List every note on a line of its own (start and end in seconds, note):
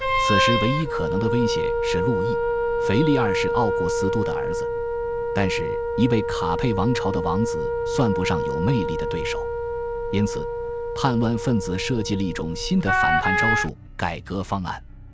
0.00 0.84 C5
0.84 12.84 A#4
12.85 13.22 F#4
13.22 13.65 G#4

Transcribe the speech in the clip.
此时唯一可能的威胁是路易·腓力二世奥古斯都的儿子，但是一位卡佩王朝的王子算不上有魅力的对手，因此叛乱分子设计了一种新的反叛招数——改革方案。